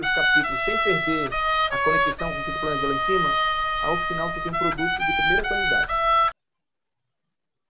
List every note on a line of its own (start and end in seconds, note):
0.02 0.43 F#5
0.43 1.30 E5
1.30 1.70 D#5
1.70 2.13 C#5
2.18 4.52 D#5
4.52 4.74 E5
4.77 4.99 F#5
4.99 5.42 G5
5.43 5.86 F#5
5.88 6.31 E5